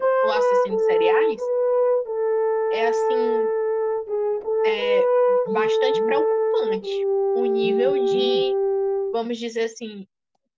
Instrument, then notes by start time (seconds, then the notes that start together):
horn
0.00 C5
0.33 B4
0.69 A4
1.38 B4
2.05 A4
4.07 G#4
4.43 A4
4.77 B4
5.45 A4
6.82 G4